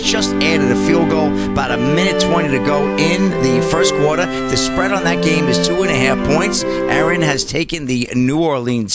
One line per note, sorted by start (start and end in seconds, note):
0.00 1.66 G2
0.00 1.64 B3
0.00 1.65 D4
0.00 1.67 G4
1.65 2.48 F#3
1.65 3.30 D4
1.65 2.48 A4
1.65 2.48 D5
2.48 3.29 G3
2.48 4.97 G4
2.48 3.29 B4
3.29 3.70 E3
3.29 4.10 G3
3.29 4.11 C5
3.73 4.12 D3
4.10 4.93 C3
4.10 5.74 C4
4.10 4.94 E5
4.93 5.75 F3
4.93 5.77 A4
4.93 6.56 D5
5.77 6.58 G3
5.77 6.62 B3
5.77 6.18 G4
6.20 6.58 F4
6.56 7.41 C3
6.56 7.40 E4
6.56 7.39 C5
6.62 7.45 G3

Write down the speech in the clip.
just added a field goal, about a minute twenty to go in the first quarter. The spread on that game is two and a half points. Aaron has taken the New Orleans